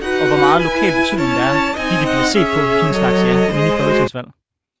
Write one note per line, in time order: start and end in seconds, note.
0.00 0.58 D#4
0.00 0.58 F#4
0.00 1.17 B4
0.00 0.58 F#5
0.58 1.75 E4
0.58 1.17 E4
0.58 1.17 G#5
1.17 1.75 C#4
1.17 1.73 C#5
1.17 1.76 A5
1.73 2.32 C4
1.73 2.35 D#4
1.73 2.31 D#5
1.73 2.06 G#5
2.06 2.34 F#5
2.32 2.89 C#4
2.32 2.93 G#4
2.32 3.51 C#5
2.32 2.92 E5
2.89 3.47 F#3
2.89 3.52 A4
2.89 4.08 D#5
3.51 4.08 G#3
3.51 3.80 G#4
3.51 4.08 C5
3.80 4.08 F#4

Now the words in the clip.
og hvor meget lokal betydning det er, fordi det bliver set på som sådan en slags, ja, mini-folketingsvalg.